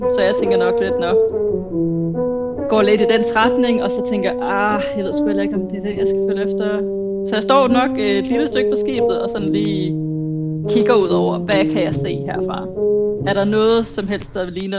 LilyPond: \new Staff \with { instrumentName = "tuba" } { \time 4/4 \tempo 4 = 141 b4 ais4 b8 a8 gis8 fis8 | e4 b4 cis'8 b8 ais4 | b2. cis'4 | d'4 fis4 g2~ |
g2 c'4. ais8 | gis4 ais4 dis2~ | dis4 gis4 f4 dis4 | cis4 fis4 gis4 cis4 | }